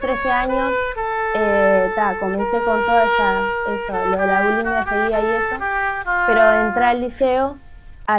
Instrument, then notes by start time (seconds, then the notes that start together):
oboe
0.00 C#5
0.48 B4
0.95 A4
2.38 A#4
3.92 A4
4.18 G4
4.64 F#4
4.85 G4
5.12 A4
5.59 G4
6.05 F4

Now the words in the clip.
13 años, eh, ta, comencé con toda esa, eso, lo de la bulimia seguía y eso, pero entré al liceo, a